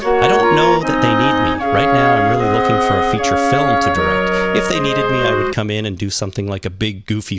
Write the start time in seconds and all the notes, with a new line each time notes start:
0.00 A#3 F#4 C#5 F#5
0.39 F4 A#5
0.80 C4 D#4 D#5 G#5
1.58 C#4 G#4 C#5 F5
2.37 C4 D#5 F#5
3.17 C#4 C#5 F5
3.94 F#3 A#4 D#5
4.73 G#3 G#4 C5
5.15 F#4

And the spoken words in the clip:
I don't know that they need me. Right now, I'm really looking for a feature film to direct. If they needed me, I would come in and do something like a big, goofy